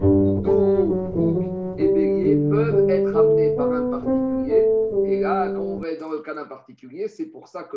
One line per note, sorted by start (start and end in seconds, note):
0.00 0.42 G2
0.45 0.88 G3
0.88 1.11 F#3
1.15 1.34 E3
1.34 1.78 F#3
1.79 2.23 G3
2.23 2.67 D3
2.71 3.13 G3
3.13 3.56 A3
3.56 4.01 B3
4.05 4.49 C4
4.49 4.91 A3
4.91 5.80 G3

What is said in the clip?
où taureaux, boucs et béliers peuvent être amenés par un particulier. Et là, quand on va être dans le cas d'un particulier, c'est pour ça que